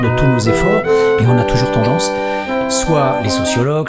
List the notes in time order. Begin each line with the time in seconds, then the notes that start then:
0.00 B2 D#4 F#4 B4
0.42 E3 B3 G4 E5
0.82 A3 C4 A4 F#5
1.23 G3 D4 B4 G5
2.46 C4 E4 C5
2.84 B3 D4 D5
3.24 C4 D#5
3.45 D#4